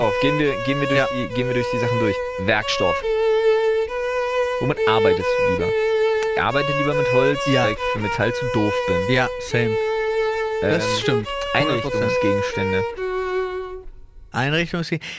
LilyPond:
\new Staff \with { instrumentName = "violin" } { \time 4/4 \tempo 4 = 139 b'4 cis''2 b'4~ | b'2 cis''4 a'4~ | a'4 b'2 a'4 | b'4 a'2 cis''4 |
b'4 cis''4 b'8 ais'8 b'4~ | b'2 a'2~ | a'4 b'8 gis'8 cis''4. b'8~ | b'4 ais'4 fis'2 | }